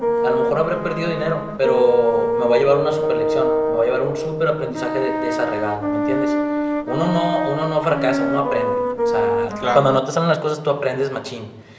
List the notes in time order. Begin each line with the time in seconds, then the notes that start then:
0.00 A#3
0.53 G#3
1.61 A#3
2.65 D#3
4.73 D#4
5.79 D4
6.85 D#4
7.90 C#4
8.42 B3
8.97 A#3
9.48 G#3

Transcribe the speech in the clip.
a lo mejor habré perdido dinero, pero me va a llevar una super lección, me va a llevar un super aprendizaje de, de esa regada, ¿me entiendes? Uno no, uno no fracasa, uno aprende. O sea, claro. cuando no te salen las cosas, tú aprendes machín.